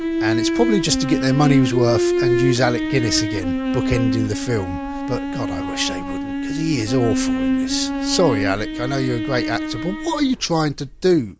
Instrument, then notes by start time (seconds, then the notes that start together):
viola
0.00 E4
0.86 C4
1.70 F4
2.57 D#4
3.41 C4
4.31 C#4
6.86 C4
7.68 C#4
8.58 D#4